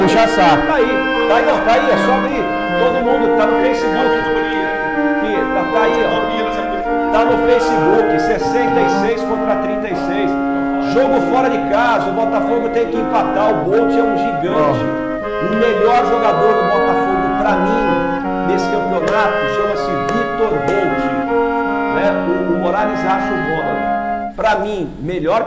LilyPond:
<<
  \new Staff \with { instrumentName = "flute" } { \time 4/4 \tempo 4 = 79 g''2. f''4~ | f''4 g''2. | f''2 g''8 f''8 g''4 | dis''4 f''2.~ |
f''4 fis''4 f''4 dis''4~ | dis''4 f''4 fis''4 gis''4 | fis''8 f''8 dis''4 f''2~ | f''4 dis''2 f''4 | }
  \new Staff \with { instrumentName = "oboe" } { \time 4/4 ais'4 c''4 cis''4 c''4 | ais'2. c''4~ | c''4 ais'4. gis'8 ais'4 | gis'1~ |
gis'1 | c''4 cis''2 b'4 | ais'4 c''4 cis''4 gis'4 | ais'2 gis'2 | }
  \new Staff \with { instrumentName = "clarinet" } { \time 4/4 dis'1 | d'4 dis'2.~ | dis'4 d'4 dis'4 cis'4 | c'4 cis'2.~ |
cis'4 dis'4 cis'4 dis'4 | gis'2 cis'2~ | cis'4 gis'2 cis'4~ | cis'2 c'4 gis4 | }
  \new Staff \with { instrumentName = "bassoon" } { \time 4/4 dis'8 d'8 c'8 ais8 gis8 g8 gis8 f8 | ais4 dis4 dis'8 d'8 c'8 ais8 | gis4 ais4 dis4. f16 g16 | gis4 cis2. |
cis'4 c'4 cis'4 c'4 | gis4 cis'8 b8 ais8 gis8 fis8 f8 | fis4 gis4 cis4 cis'8 c'8 | ais8 gis8 fis4 gis4 cis4 | }
>>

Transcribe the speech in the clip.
Puxa saco. Tá aí. Tá aí, não, tá aí. É só abrir. Todo mundo que tá no Facebook. Que tá, tá aí, ó. Tá no Facebook, 66 contra 36. Jogo fora de casa, o Botafogo tem que empatar. O Bolt é um gigante. O melhor jogador do Botafogo, para mim, nesse campeonato, chama-se Vitor Bolt. Né? O, o Morales acha o Ronald. Para mim, melhor